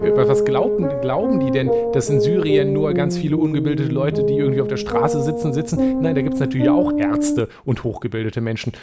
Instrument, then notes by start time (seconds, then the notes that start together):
tuba
0.00 G#3
0.81 C#4
1.22 C4
1.66 A#3
2.05 G#3
2.48 G3
2.88 F3
3.28 D#3
4.11 G#3
4.89 A#3
5.76 C4
6.59 D4